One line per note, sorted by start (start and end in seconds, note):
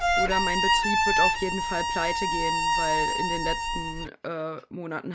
0.00 0.27 F5
0.29 0.83 A#5
0.83 1.35 A5
1.35 4.05 A#5